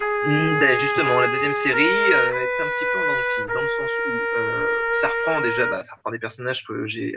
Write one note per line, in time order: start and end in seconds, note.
0.00 1.73 G#4
1.73 2.30 A#4
2.31 3.47 B4
3.48 5.77 A#4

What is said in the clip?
Mm, Ben justement, la deuxième série euh, est un petit peu en dents de scie, dans le sens où euh, ça reprend déjà, bah, ça reprend des personnages que j'ai